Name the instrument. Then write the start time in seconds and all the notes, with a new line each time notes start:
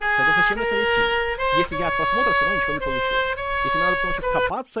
oboe
0.01 G#4
0.56 A#4
1.37 C5
1.71 C#5
2.80 C5
3.36 C#5
4.22 B4